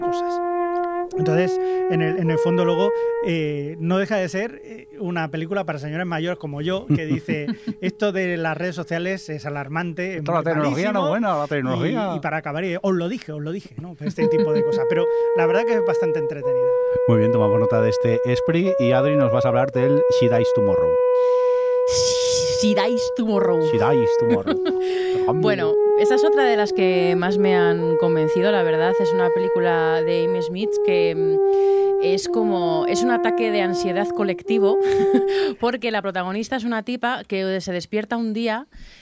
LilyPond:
\new Staff \with { instrumentName = "horn" } { \time 4/4 \tempo 4 = 54 f'4 fis'4 ais'4 gis'4~ | gis'1~ | gis'1~ | gis'8. ais'2 b'4~ b'16~ |
b'8. cis''4 b'2~ b'16~ | b'4 ais'4 fis'4 gis'4 | fis'8 gis'8 ais'2~ ais'8 gis'8 | g'4 f'2 g'4 | }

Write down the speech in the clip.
cosas. Entonces, en el, en el fondo luego eh, no deja de ser eh, una película para señores mayores como yo, que dice, esto de las redes sociales es alarmante. Esto la tecnología no es buena, la tecnología. Y, para acabar, os lo dije, os lo dije, ¿no? Este tipo de cosas. Pero la verdad que es bastante entretenida. Muy bien, tomamos nota de este Esprit y Adri nos vas a hablar del She Dies Tomorrow. Sí She Dies Tomorrow. She Dies Tomorrow. Bueno, esa es otra de las que más me han convencido, la verdad. Es una película de Amy Smith que mm, es como es un ataque de ansiedad colectivo porque la protagonista es una tipa que se despierta un día